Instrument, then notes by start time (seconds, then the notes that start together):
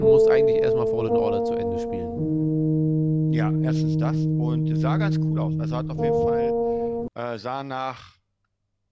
tuba
0.00 A3
1.08 A#3
2.16 D#3
5.98 A#3